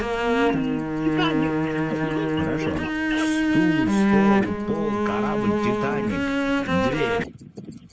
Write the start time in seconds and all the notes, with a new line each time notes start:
0.00 A#3
0.53 D#3
2.77 D#4
3.87 G3
4.44 G#3
6.10 C#4
6.66 C4
6.93 A#3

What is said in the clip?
Титаник. Хорошо. Стул, стол, пол, корабль, Титаник, дверь.